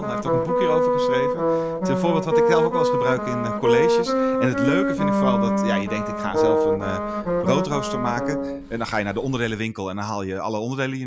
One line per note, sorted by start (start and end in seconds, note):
0.00 0.23 G#3
0.24 0.45 E3
0.45 1.35 B3
1.35 1.80 E3
1.80 2.25 F#3
2.29 2.69 A#3
2.69 3.15 B3
3.15 3.60 G#3
3.62 4.05 A#3
4.05 4.50 C4
4.51 4.96 C#4
4.96 5.85 G3
5.85 6.30 G#3
6.33 6.78 D#3
6.78 7.23 G#3
7.25 7.44 F3
7.44 7.66 F#3
7.69 8.14 G#3
8.14 8.59 C#3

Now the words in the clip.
Hij heeft ook een boek hierover geschreven. Het is een voorbeeld wat ik zelf ook wel eens gebruik in uh, colleges. En het leuke vind ik vooral dat, ja, je denkt ik ga zelf een... Uh, broodrooster maken. En dan ga je naar de onderdelenwinkel en dan haal je alle onderdelen die je